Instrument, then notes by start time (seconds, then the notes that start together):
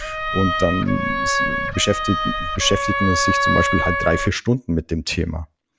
oboe
0.00 D#5
0.86 C#5
1.73 D#5
2.59 C#5